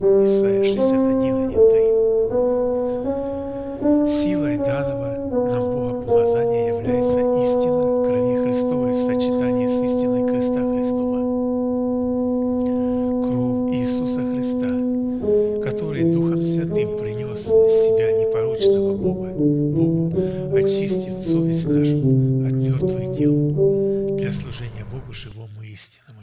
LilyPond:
\new Staff \with { instrumentName = "tuba" } { \time 4/4 \tempo 4 = 79 g4 c'4 a4 b4 | cis'4 d'4 cis'4 b4 | ais4 b2.~ | b1~ |
b1 | gis4 e4 gis4 a4~ | a8 g8 fis8 d8 e8 fis8 g8 fis8 | e8 d8 c4 fis8 d8 g4 | }